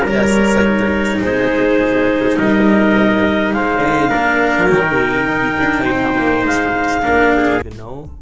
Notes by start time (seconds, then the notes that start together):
0.00 G3 A#4
0.07 A#4 C#5
0.64 D#4
1.20 G#3 G#4 C5
2.37 G3 A#4 D#5
3.53 G#3 C5 F5
4.09 A#3 D4 A#4
4.68 D#3 D#4 G5
5.28 D#4
5.59 D4
5.84 C4 C5
6.16 A#3
6.45 G#3 F5
7.01 A#3 D4 A#4
7.36 G#4